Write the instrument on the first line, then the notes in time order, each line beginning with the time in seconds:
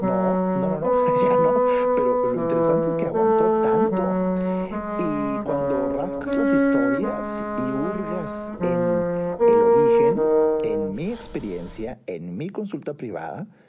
bassoon
0.00 F#3
0.81 B3
2.34 E3
3.12 A3
3.90 F#3
4.70 G#3
5.44 C#3
6.24 C#4
7.01 G#3
8.59 F3
9.38 A#3
10.14 D#3